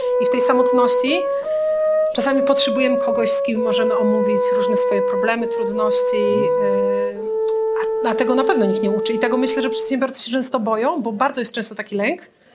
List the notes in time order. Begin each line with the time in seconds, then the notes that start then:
0.00 B4
1.06 C#5
1.43 D#5
2.14 C#5
3.55 B4
5.37 A#4
5.71 B4
7.15 A4